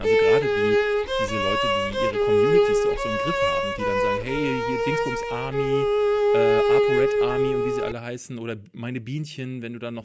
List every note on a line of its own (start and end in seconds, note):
0.03 0.41 A4
0.41 1.05 G#4
1.07 1.28 C5
1.28 1.91 C#5
1.92 2.12 C5
2.12 2.96 G#4
2.96 3.78 C#5
3.78 4.20 B4
4.27 5.50 A#4
5.50 7.92 G#4